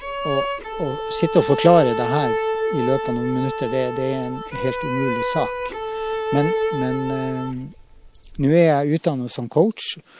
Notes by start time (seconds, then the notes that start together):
0.00 C#5
0.64 A4
4.51 B4
5.72 A4